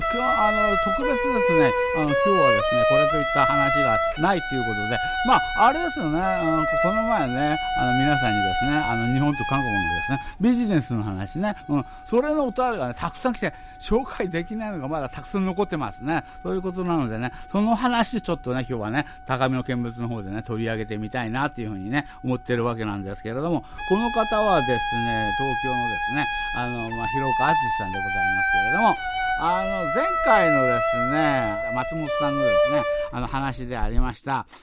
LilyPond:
\new Staff \with { instrumentName = "violin" } { \time 4/4 \tempo 4 = 58 e''4 b'4 cis''8 dis''8 e''4 | fis''2 e''4 fis''4~ | fis''4 gis''4 fis''2~ | fis''1~ |
fis''1~ | fis''2. gis''4~ | gis''2 a''4 g''4 | fis''8 e''2~ e''8 d''4 | }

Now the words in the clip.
今日、あの、特別ですね、あの、今日はですね、これといった話がないということで、まあ、あれですよね、あのこの前ね、あの、皆さんにですね、あの、日本と韓国のですね、ビジネスの話ね、うん、それのお便りがね、たくさん来て、紹介できないのがまだたくさん残ってますね。そういうことなのでね、その話ちょっとね、今日はね、高みの見物の方でね、取り上げてみたいなっていうふうにね、思ってるわけなんですけれども、この方はですね、東京のですね、あの、まあ、広岡敦さんでございますけれども、あの、前回のですね、松本さんのですね、あの話でありました、